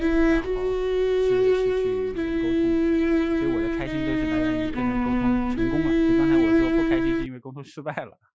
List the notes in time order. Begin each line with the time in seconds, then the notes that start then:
0.00 E4
0.43 F#4
2.15 E4
3.85 D#4
4.74 B3
5.57 E4